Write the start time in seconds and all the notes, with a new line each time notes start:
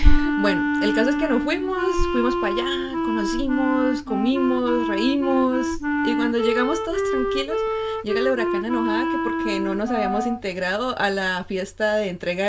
0.00 D4
1.74 F4
2.89 E4
3.44 D4
4.04 C4
4.32 F4
4.62 E4
5.18 F4
5.48 E4
5.79 D4
6.34 A4
6.89 G4
7.46 A4
8.06 G4
8.34 F4
8.66 E4
9.82 B3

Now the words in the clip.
Bueno, el caso es que nos fuimos, fuimos para allá, conocimos, comimos, reímos. Y cuando llegamos todos tranquilos, llega la huracana enojada que porque no nos habíamos integrado a la fiesta de entrega